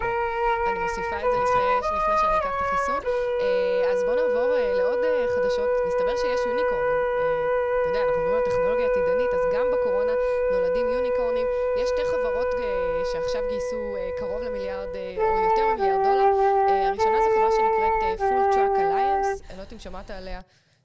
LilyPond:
\new Staff \with { instrumentName = "flute" } { \time 4/4 \tempo 4 = 99 ais'2 b'4 dis''4 | cis''4 b'2.~ | b'1~ | b'1~ |
b'1~ | b'1~ | b'4 a'4 g'2 | a'2 g'2 | }